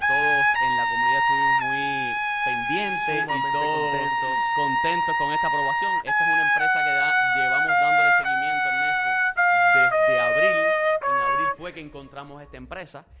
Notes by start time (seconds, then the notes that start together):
0.00 G#5
0.55 A#5
1.60 G#5
3.28 A#5
6.06 G#5
6.59 F#5
7.67 F5
8.24 F#5
9.36 F5
9.91 D#5
11.01 C#5